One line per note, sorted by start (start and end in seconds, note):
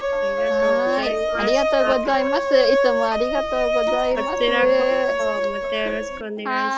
0.00 1.02 C#5
1.02 2.05 D#5
2.08 3.11 C#5
3.11 4.14 D#5
4.14 6.21 C#5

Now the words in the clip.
ありがとうごはいざいます。ありがとうございす。ます。いつもありがとうございます。こちらこそまたよろしくお願いします。